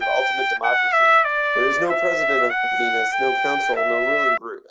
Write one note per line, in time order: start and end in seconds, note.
0.00 0.61 G5
0.62 0.92 F#5
0.92 1.23 E5
1.24 1.86 D5
1.89 2.50 E5
2.50 3.12 F#5
3.12 3.75 G5
3.76 4.38 E5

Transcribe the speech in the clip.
of ultimate democracy. There is no president of Venus, no council, no ruling group.